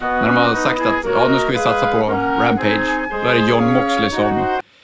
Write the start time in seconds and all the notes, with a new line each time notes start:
0.00 B2 B3 F#4 D#5
0.24 C#4
0.51 B3 D#4
0.76 E4 G#4
1.02 A#3 F#4 A#4 C#5
1.26 D#5
1.52 G#3 G#4 B4 F5
2.04 A#3 C#4 A#4 F#5
2.56 C4 D#4 G#4 G#5
3.09 G#3 G#4 C5
3.56 C#4 C#5 F5
4.10 D#4 F#4 F#5
4.36 C5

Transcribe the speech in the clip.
När de har sagt att ja, nu ska vi satsa på Rampage, då är det John Moxley som,